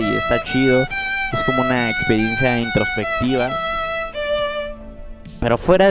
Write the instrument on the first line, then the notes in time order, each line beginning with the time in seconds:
violin
0.00 E5
0.45 F#5
0.90 G5
1.31 E5
1.75 F#5
2.17 G5
2.62 F#5
3.02 E5
3.28 F#5
3.38 G5
3.47 E5
4.13 D5